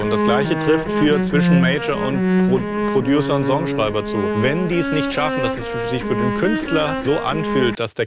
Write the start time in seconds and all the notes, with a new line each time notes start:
0.01 G#3
0.44 D#3
0.86 G#3
1.08 F#3
1.31 F3
1.74 A#3
1.92 G#3
2.12 F#3
2.59 G#3
3.01 C#3
3.86 G#3
4.72 C#4
5.14 C4
5.57 A#3
6.02 G#3
6.42 D#4
6.65 C#4
6.83 C4
7.06 A#3
7.31 G#3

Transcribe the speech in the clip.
Und das gleiche trifft für zwischen Major und Pro Producer und Songschreiber zu. Wenn die es nicht schaffen, dass es sich für den Künstler so anfühlt, dass der